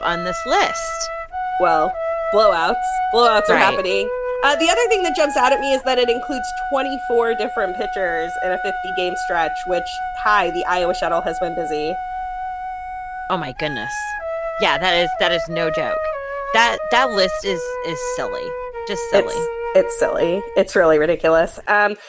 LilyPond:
\new Staff \with { instrumentName = "flute" } { \time 4/4 \tempo 4 = 93 e''2 fis''4 e''4 | fis''4 dis''8 cis''8 b'4 e''8 fis''8 | gis''4 fis''2.~ | fis''1~ |
fis''1~ | fis''4 gis''4 e''4 fis''8 e''8 | dis''4 cis''4 dis''4 b'4~ | b'4 ais'2. | }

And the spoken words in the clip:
on this list? Well, blowouts. Blowouts are right. happening. Uh, the other thing that jumps out at me is that it includes 24 different pitchers in a 50 game stretch, which, hi, the Iowa shuttle has been busy. Oh my goodness. Yeah, that is that is no joke. That that list is is silly. Just silly. It's, it's silly. It's really ridiculous. Um,